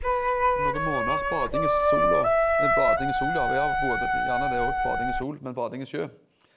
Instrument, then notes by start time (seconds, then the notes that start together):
flute
0.02 B4
0.73 C#5
1.52 D5
2.23 E5
2.97 F#5